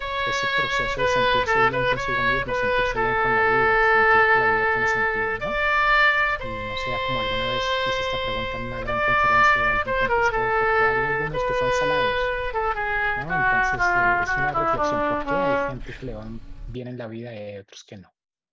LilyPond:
\new Staff \with { instrumentName = "oboe" } { \time 4/4 \tempo 4 = 122 cis''2 b'4 a'8 b'8 | cis''4 b'4 a'2~ | a'2. d''4~ | d''4 c''2.~ |
c''2 d''2 | c''8 ais'8 a'2 b'4~ | b'4. a'8 gis'4 fis'4 | f'4 fis'8 e'8 d'4 cis'4 | }